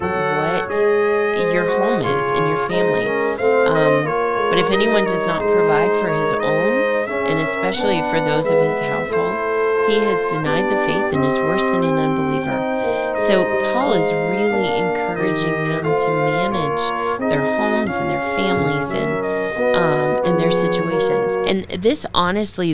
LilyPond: <<
  \new Staff \with { instrumentName = "trumpet" } { \time 4/4 \tempo 4 = 89 fis''4 dis''2 cis''4 | dis''4 f''8 dis''8 cis''4 dis''8 cis''8 | c''4 cis''8 dis''4 e''4 fis''8~ | fis''8 e''4 c''2 d''8~ |
d''8 dis''4 g''2 dis''8~ | dis''8 f''2 dis''4 f''8~ | f''8 cis''4 dis''4 f''4. | e''8 dis''4. cis''2 | }
  \new Staff \with { instrumentName = "horn" } { \time 4/4 cis''2 c''4 gis'4 | c''8 ais'8 c''4 ais'2 | gis'4 ais'8 c''4 gis'8 ais'8 b'8~ | b'4. a'2 g'8~ |
g'2~ g'8 c''4.~ | c''4. ais'2 c''8~ | c''8 ais'4 gis'8 fis'8 f'8 gis'4 | ais'4 fis'4 gis'4 fis'4 | }
  \new Staff \with { instrumentName = "trombone" } { \time 4/4 a'4 gis'4. fis'8 f'4 | dis'8 cis'8 c'4 f'4 dis'4~ | dis'2~ dis'8 cis'4 d'8~ | d'8 b4 e'4 f'4 d'8~ |
d'8 c'2 dis'4.~ | dis'4. d'4 g'4 f'8~ | f'4. dis'4 cis'4.~ | cis'4 b2 ais4 | }
  \new Staff \with { instrumentName = "tuba" } { \time 4/4 fis4 gis2 cis4 | gis4 a4 ais8 gis8 g4 | gis2~ gis8 cis'4 b8~ | b8 gis4 a2 b8~ |
b8 c'2~ c'8 ais8 gis8 | g8 gis4 ais4 dis4 a8~ | a8 ais4 c'4 cis'4 cis8 | fis4 b4 f4 fis4 | }
>>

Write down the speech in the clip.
what your home is and your family. Um, but if anyone does not provide for his own, and especially for those of his household, he has denied the faith and is worse than an unbeliever. So, Paul is really encouraging them to manage their homes and their families and um, and their situations. And this, honestly,